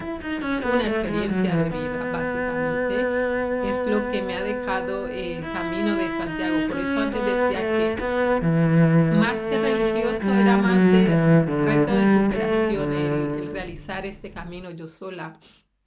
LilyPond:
\new Staff \with { instrumentName = "cello" } { \time 4/4 \tempo 4 = 141 e'8 dis'8 cis'8 b8 a8 gis8 fis8 e8 | b1~ | b1~ | b8. e'2 dis'4 cis'16~ |
cis'8. b4 a4 b4 e16~ | e4.~ e16 a2~ a16 | g4 fis4 e4 d4 | g4 a4 d2 | }